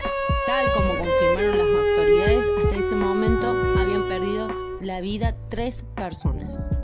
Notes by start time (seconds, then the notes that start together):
0.00 C#5
1.04 C5
1.37 G#4
2.75 F#4